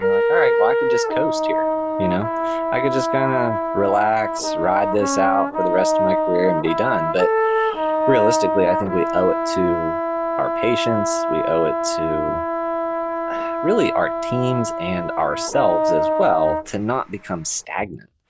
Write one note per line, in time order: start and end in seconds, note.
0.00 1.09 A#4
1.09 2.20 D#4
2.20 4.42 E4
4.42 4.97 D#4
4.98 5.53 C#4
5.53 6.64 D#4
6.65 7.17 E4
7.17 7.73 A4
7.74 8.85 D#4
8.85 15.52 E4
15.54 16.65 D#4